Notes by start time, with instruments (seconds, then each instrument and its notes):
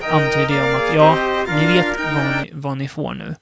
0.00 bassoon D#3, cello A#4, trumpet D#5, violin G5
0.48 bassoon A#3, trumpet D5, violin F5
0.74 cello G#4
0.97 bassoon C4, cello G4, trumpet C5, violin D#5
1.45 bassoon D4, cello F4, trumpet A#4, violin F5
1.96 cello D#4, bassoon D#4, violin G5
2.20 cello D4